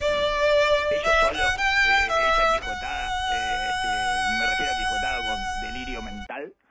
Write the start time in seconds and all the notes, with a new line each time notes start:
0.00 D5
1.03 E5
1.34 F#5
1.57 G5
2.08 E5
2.61 F#5